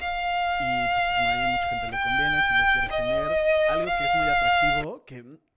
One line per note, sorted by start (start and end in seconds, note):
0.00 1.91 F5
1.91 2.88 G5
2.90 3.85 D#5
3.85 4.82 F5